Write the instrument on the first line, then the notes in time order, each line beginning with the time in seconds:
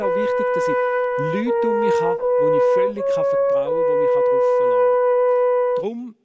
horn
0.00 B4
1.45 A#4
2.20 B4
2.96 C#5
3.65 B4